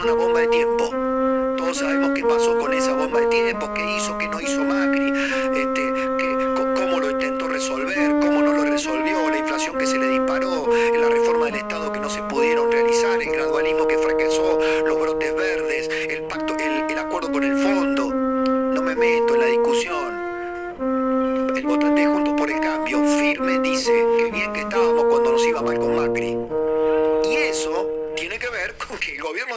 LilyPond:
\new Staff \with { instrumentName = "bassoon" } { \time 4/4 \tempo 4 = 68 ais4 c'4 cis'8 ais8 c'8 ais8 | gis4 cis'4 c'2~ | c'4 d'4 dis'4 c'4 | ais4 gis4 ais4 dis4~ |
dis2~ dis8 dis'4 cis'8~ | cis'8 c'4 ais4 f'4 c'8~ | c'8 d'4 dis'8 d'8 c'8 ais8 gis8 | ais4 ais,4 dis2 | }